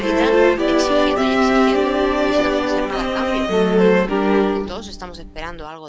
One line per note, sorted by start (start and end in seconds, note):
0.00 0.57 A3
0.00 0.31 E4
0.00 0.57 A4
0.00 0.58 C5
0.31 0.57 F4
0.57 1.16 B3
0.57 0.87 E4
0.57 3.48 G4
0.57 1.16 D5
0.88 1.16 D4
1.16 1.74 C4
1.16 2.34 C4
1.16 1.74 E5
1.74 2.91 D4
1.74 2.90 D5
2.34 2.89 B3
2.89 3.47 C4
2.89 3.49 C4
2.89 3.78 D#5
3.48 4.06 F#3
3.48 4.07 A3
3.48 4.09 A4
3.78 4.07 C5
4.07 4.65 G3
4.07 4.67 D4
4.07 4.67 G4
4.07 4.66 A#4